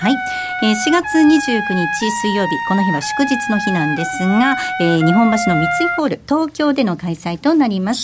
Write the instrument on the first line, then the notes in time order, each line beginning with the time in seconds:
trumpet
0.00 F#5
1.02 G#5
2.00 A#5
3.00 G#5
3.97 F#5
5.00 F5